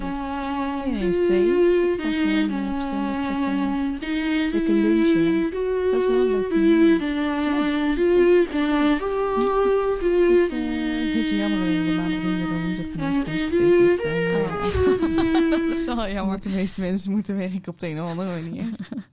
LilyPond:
\new Staff \with { instrumentName = "viola" } { \time 4/4 \tempo 4 = 120 cis'2 f'2 | dis'4 cis'2. | dis'4 e'2 fis'4~ | fis'4 e'4 d'2 |
f'4 d'4 g'2 | f'4 dis'2.~ | dis'2 cis'8 dis'8 f'4 | ais'4 gis'8 fis'8 e'2 | }